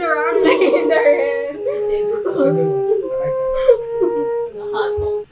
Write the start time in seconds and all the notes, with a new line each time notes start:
0.00 A#4
1.53 G#4
2.23 G4
3.01 C5
3.75 A#4
4.51 G#4